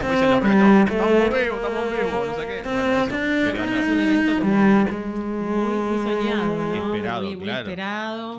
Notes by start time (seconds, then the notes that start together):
0.02 C4
0.42 G3
0.89 A3
1.31 A#3
2.64 C4
3.10 D4
3.56 D#4
4.42 G3
4.90 G#3